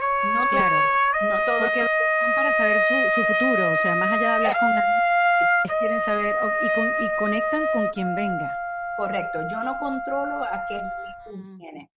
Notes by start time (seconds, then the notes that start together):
0.00 C#5
1.13 D#5
4.53 F5
5.68 D#5
7.95 F5